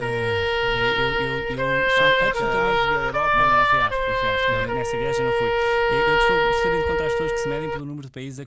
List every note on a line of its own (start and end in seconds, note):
0.01 1.57 A#4
1.57 2.34 C5
2.34 3.12 A#4
3.13 3.90 D5
3.90 4.67 C5
4.67 7.79 A#4